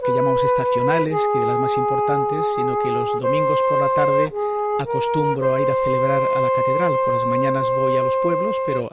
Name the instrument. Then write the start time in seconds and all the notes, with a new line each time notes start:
saxophone
0.00 B4
1.07 G#4
3.20 C5
4.30 G#4
4.84 A#4
5.39 C5